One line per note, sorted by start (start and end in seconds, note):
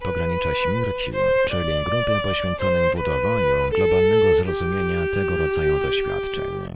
0.00 1.11 B4
1.12 1.49 C5
1.49 2.58 D5
2.58 2.95 C5
2.96 3.70 B4
3.70 4.44 A4
4.45 6.67 G4